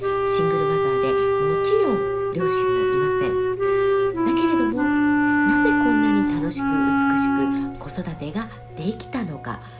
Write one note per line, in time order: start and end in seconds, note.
0.00 2.36 G4
2.36 3.55 F#4
3.56 4.13 G4
4.13 4.73 E4
4.74 6.52 D4
6.53 7.72 C#4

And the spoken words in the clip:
シングルマザーでもちろん両親もいません。だけれどもなぜこんなに楽しく美しく子育てができたのか